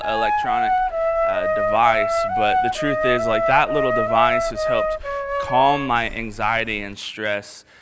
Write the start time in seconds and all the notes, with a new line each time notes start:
0.00 G#5
0.44 F#5
0.90 E5
1.32 D#5
1.83 E5
2.28 F#5
2.74 D#5
3.17 E5
3.64 D#5
4.07 E5
4.53 D#5
5.02 C#5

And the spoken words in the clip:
electronic uh, device, but the truth is, like that little device has helped calm my anxiety and stress